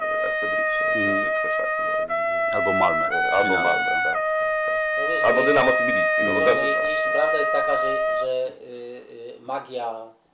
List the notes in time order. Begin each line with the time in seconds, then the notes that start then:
0.00 D#5
2.08 E5
3.10 F#5
4.14 D#5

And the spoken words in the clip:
FC Bridge, nie? Czy, czy ktoś taki, no i... Albo Malmę. Albo finale, Malmę, to. tak, tak, tak. No wiesz, Albo no Dynamo Tbilisi, no No, to, no, tak, jeśli tak. prawda jest taka, że, że y, y, magia